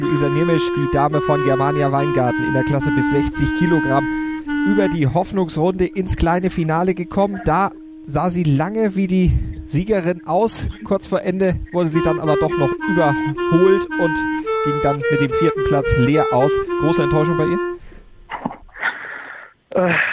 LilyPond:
\new Staff \with { instrumentName = "clarinet" } { \time 4/4 \tempo 4 = 108 f'2 fis'4. f'8 | dis'4 d'4 dis'2 | d'4 dis'2.~ | dis'1~ |
dis'1~ | dis'4. f'8 g'8 f'8 dis'4 | f'4 dis'4 a'4 ais'8 a'8 | g'8 ais'8 a'8 g'8 f'2 | }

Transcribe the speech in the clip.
Luisa Nemisch, die Dame von Germania Weingarten in der Klasse bis 60 Kilogramm über die Hoffnungsrunde ins kleine Finale gekommen. Da sah sie lange wie die Siegerin aus. Kurz vor Ende wurde sie dann aber doch noch überholt und ging dann mit dem vierten Platz leer aus. Große Enttäuschung bei ihr? Äh,